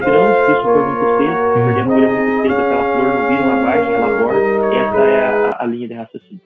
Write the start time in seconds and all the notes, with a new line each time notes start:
0.00 A3 F4 C5 F5
0.63 A#3 A#4 C#5
1.25 F#4
1.83 C4 D#4 G#4 D#5
2.45 C#4 F5
3.39 C4
3.70 A#3 A#4
3.99 G#3
4.29 G3 D#4 D#5
4.61 C#5
4.91 G#3 G#4 B4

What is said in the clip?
grãos, se isso for muito cedo, uhum. perder a folha muito cedo, aquela flor não vira uma vagem, ela aborta. Essa é a, a linha de raciocínio.